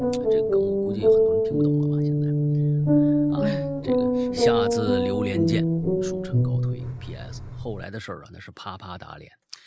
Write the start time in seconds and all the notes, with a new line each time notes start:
0.00 B3
0.23 A3
0.48 G3
1.01 A3
1.51 D3
2.86 D4
3.34 C#4
3.87 B3
4.37 A#3
4.86 B3
5.33 E3
5.85 F#3
6.32 B2